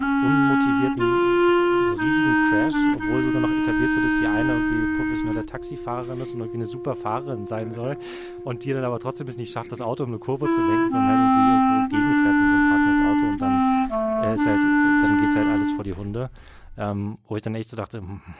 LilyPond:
\new Staff \with { instrumentName = "clarinet" } { \time 4/4 \tempo 4 = 121 cis'2 f'2 | dis'4. d'8 dis'2~ | dis'2. f'4~ | f'1~ |
f'1~ | f'4 e'4 c'2 | d'2. c'4 | a4 d'2. | }